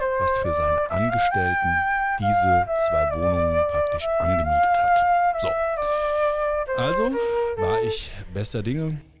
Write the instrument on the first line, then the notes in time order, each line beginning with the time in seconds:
flute
0.00 C5
0.43 D5
0.89 E5
1.10 F5
1.30 G5
2.21 F5
2.66 E5
3.10 D5
4.00 E5
4.44 F5
5.33 E5
5.76 D5
6.66 C5
7.12 A#4
7.56 A4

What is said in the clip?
was für seine Angestellten diese zwei Wohnungen praktisch angemietet hat. So. Also war ich bester Dinge,